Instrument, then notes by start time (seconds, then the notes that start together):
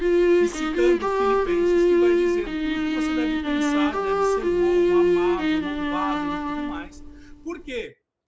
viola
0.00 F4
0.54 D#4
0.74 F4
1.01 G4
1.46 F4
2.46 D#4
3.43 D4
3.93 G4
4.42 F4
5.38 D#4
5.61 D4